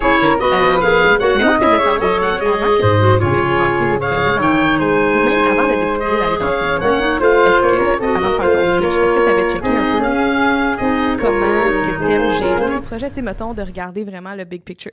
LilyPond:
<<
  \new Staff \with { instrumentName = "oboe" } { \time 4/4 \tempo 4 = 150 cis''4 dis''4 f''4 fis''4 | e''4 dis''8 fis''8 dis''2 | cis''2 f''4 g''4 | gis''2. dis''4 |
f''4 fis''4 f''4 cis''4 | dis''4 f''4 cis''2 | dis''4 f''2 dis''4 | cis''2 c''4 ais'8 c''16 cis''16 | }
  \new Staff \with { instrumentName = "flute" } { \time 4/4 gis'8 ais'8 b'2 cis''8 dis''8~ | dis''8 cis''2~ cis''8 c''4 | gis'2 cis''2 | c''1 |
cis''2 c''4. ais'8 | a'8 ais'8 c''4 ais'2 | gis'1 | ais'2 gis'2 | }
  \new Staff \with { instrumentName = "clarinet" } { \time 4/4 e'4 fis'4 gis'4 fis'8 dis'8 | e'8 gis'8 a'4 gis'4. fis'8 | f'2 gis'4 dis'4~ | dis'2. gis'4~ |
gis'4 cis'8 dis'8 f'2 | fis'4 f'2. | dis'4 cis'2 dis'4 | f'4 dis'2 f'8 cis'8 | }
  \new Staff \with { instrumentName = "tuba" } { \time 4/4 cis'4 b4 ais8 gis8 ais8 c'8 | cis'4 fis4 gis4 gis,4 | cis2. dis4 | gis1 |
cis'4 ais4 a4 ais8 cis'8 | c'8 ais8 a8 f8 ais2 | c'4 cis'2 c'4 | ais8 gis8 g8 dis8 gis8 ais8 cis'8 ais8 | }
>>